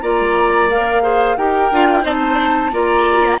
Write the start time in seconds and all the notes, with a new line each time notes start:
0.00 A#3 F4 D5 A#5
0.70 A#4 F5
1.02 G#4 C5
1.37 D#4 G4 A#4 G5
1.71 D4 F4
2.03 C4 D#4 C5 A5
2.72 A#3 F4 D5 A#5